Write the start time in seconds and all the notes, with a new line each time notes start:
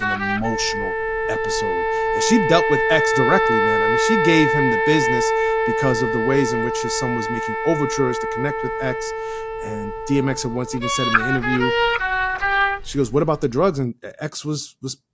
0.00 F#4
0.18 G4
0.43 A4
10.80 C#5
11.18 F#4
11.42 G#4
11.59 A#4
11.99 F#4
12.40 G4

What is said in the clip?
an emotional episode. And she dealt with X directly, man. I mean, she gave him the business because of the ways in which his son was making overtures to connect with X. And DMX had once even said in the interview, she goes, What about the drugs? And X was was